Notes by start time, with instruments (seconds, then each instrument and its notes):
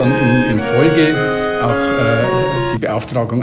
0.00 double bass G#3, clarinet D#4 C5, oboe G#5
0.56 double bass A#3, clarinet A#4 C#5, oboe F#5
1.11 double bass C4, clarinet G#4 D#5
1.66 double bass C#4, clarinet C#5, oboe F5
2.20 double bass F#3, clarinet F#4, oboe A#5
2.52 clarinet F4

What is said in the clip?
dann in, in Folge auch äh, die Beauftragung